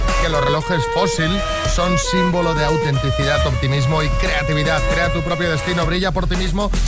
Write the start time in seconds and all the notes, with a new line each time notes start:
0.00 C#5
0.30 B4
0.60 A#4
1.17 D#5
1.76 C#5
2.04 B4
2.34 A#4
2.93 D#5
3.52 C#5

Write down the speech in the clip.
que los relojes Fossil son símbolo de autenticidad, optimismo y creatividad. Crea tu propio destino, brilla por ti mismo